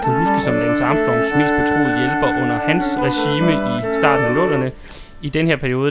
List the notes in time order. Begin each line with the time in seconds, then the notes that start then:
0.00 A3 C#4 A4 A5
0.24 G3
0.42 F#3 D4 D5
0.65 D3
0.86 A3 E5
1.09 C#4
1.28 D3 D4 F#5
2.55 D4
2.78 C#4
2.96 B3 B4
3.15 A3
3.38 G3 E5
3.80 A3 C#4 A4
4.01 D5
4.22 D3 F#4